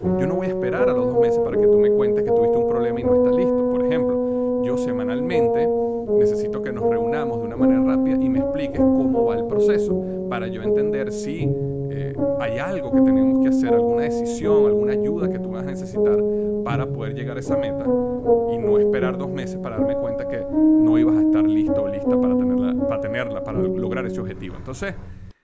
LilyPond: \new Staff \with { instrumentName = "tuba" } { \time 4/4 \tempo 4 = 79 fis4 b8 ais8 gis4 ais4 | b2. ais4 | gis4 ais4 c'4 cis'8 c'8 | ais8 gis8 fis4 gis4 cis4 |
cis'4 c'4 ais4 gis4 | fis4 gis4 cis4 cis'8 b8 | ais8 gis8 fis4 cis'4 dis'4~ | dis'8 cis'8 b4 cis'4 fis4 | }